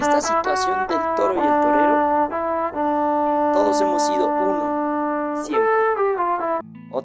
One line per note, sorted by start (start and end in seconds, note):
0.00 0.22 D4
0.24 0.44 E4
0.44 0.89 F#4
0.89 1.35 E4
1.39 2.30 D4
2.30 2.73 E4
2.73 5.48 D4
5.52 5.96 A4
5.96 6.17 G4
6.17 6.40 F4
6.40 6.61 E4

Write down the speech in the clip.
esta situación del toro y el torero, todos hemos sido uno, siempre. O